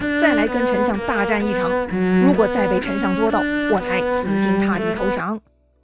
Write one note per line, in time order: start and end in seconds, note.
0.00 0.47 D4
0.47 0.94 B3
0.94 1.40 A#3
1.40 1.87 B3
1.91 2.34 F#3
2.34 2.82 B3
2.84 3.30 C#4
3.30 3.77 D4
3.78 4.25 B3
4.25 4.72 G3
4.77 4.96 A3
4.96 5.20 B3